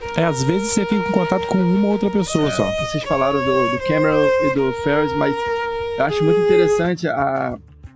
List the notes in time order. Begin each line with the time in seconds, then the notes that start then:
0.00 A#4
2.26 D#5
3.05 C#5
3.80 C5
4.57 A#4
6.08 G#4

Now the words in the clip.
É, às vezes você fica em contato com uma ou outra pessoa É. só. Vocês falaram do, do Cameron e do Ferris, mas eu acho muito interessante a,